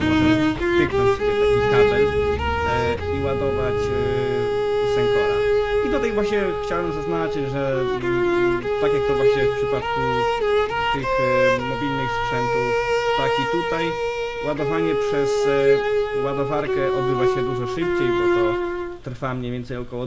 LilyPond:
\new Staff \with { instrumentName = "violin" } { \time 4/4 \tempo 4 = 101 dis'4 f'8 g'8 gis'2 | ais'4 gis'2.~ | gis'1~ | gis'4 fis'8 f'4 gis'4.~ |
gis'8 ais'4 gis'8 ais'8 c''4 ais'8~ | ais'1~ | ais'8 gis'2.~ gis'8 | fis'2 f'2 | }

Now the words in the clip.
możemy wtyknąć sobie taki kabel i ładować Senkora. I tutaj właśnie chciałem zaznaczyć, że mm, tak jak to właśnie w przypadku tych e, mobilnych sprzętów, tak i tutaj ładowanie przez e, ładowarkę odbywa się dużo szybciej, bo to trwa mniej więcej około